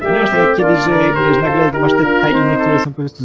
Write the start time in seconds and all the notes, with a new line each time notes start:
0.00 G3 A#3 G4 E5
0.29 A3 C4
0.56 A#3 D4 F4 D5
0.87 D3 A#4
1.14 D#3 G4 C5
1.43 F4 A4
1.72 D#4 G4 A#4
2.01 D4 F4
2.28 C4 D#4 C5
2.58 A4